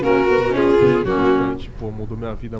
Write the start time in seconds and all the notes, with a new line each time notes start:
0.00 A#3 C#4 F#4 A#4
0.29 B3 F#4
0.49 C#4 F4 G#4
0.80 C#3 B3
1.04 F#3 A#3 C#4 F#4